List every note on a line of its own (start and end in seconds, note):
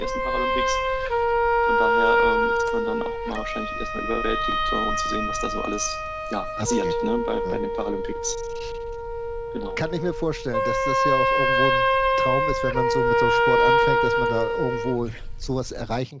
0.00 1.09 C5
1.09 3.31 A#4
3.34 6.65 D#5
6.65 10.52 A#4
10.52 12.74 C5
12.74 14.96 A#4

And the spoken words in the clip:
ersten Paralympics. Von daher ähm, ist man dann auch mal wahrscheinlich erstmal überwältigt, äh, um zu sehen, was da so alles ja, passiert ne, bei, ja. bei den Paralympics. Genau. Kann ich mir vorstellen, dass das ja auch irgendwo ein Traum ist, wenn man so mit so einem Sport anfängt, dass man da irgendwo sowas erreichen